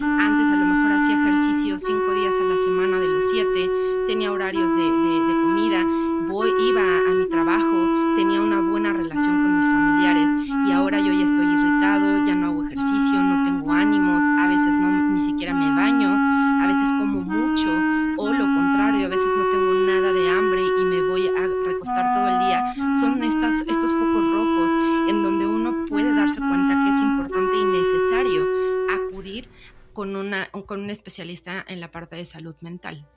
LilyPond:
\new Staff \with { instrumentName = "clarinet" } { \time 4/4 \tempo 4 = 66 d'2 fis'2~ | fis'4 e'2 fis'4 | e'2 d'4. cis'8 | d'2 cis'4 d'4~ |
d'4 cis'2 dis'4 | cis'4 fis'2. | b4 cis'8 dis'8 e'2~ | e'8 d'8 cis'4 fis'2 | }